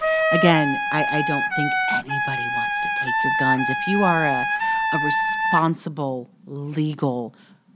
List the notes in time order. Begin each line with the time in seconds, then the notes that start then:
0.00 D#5
0.53 G#5
1.50 F#5
2.08 G#5
3.06 A5
3.58 G#5
4.59 A5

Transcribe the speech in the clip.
again I, I don't think anybody wants to take your guns if you are a, a responsible legal